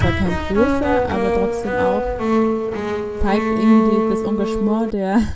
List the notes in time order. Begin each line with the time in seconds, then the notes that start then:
0.00 E4
0.28 D#4
0.55 C#4
0.82 B3
1.11 A#3
1.65 B3
2.19 A3
2.74 G#3
3.27 A3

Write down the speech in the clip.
Zwar kein großer, aber trotzdem auch zeigt irgendwie die, das Engagement der